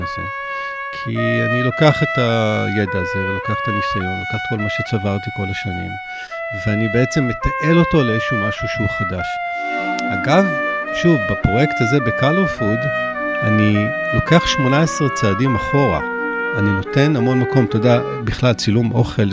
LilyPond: \new Staff \with { instrumentName = "trumpet" } { \time 4/4 \tempo 4 = 105 cis''2 dis''4 e''4 | fis''4 b'4 cis''4 fis''4 | e''8 fis''2~ fis''8 e''4~ | e''4 c''4 d''4 e''4 |
f''2 d''4 dis''4 | f''4 d''4 dis''4 d''4 | dis''4 c''4 cis''4 c''4 | ais'4. gis'8 g'4 gis'4 | }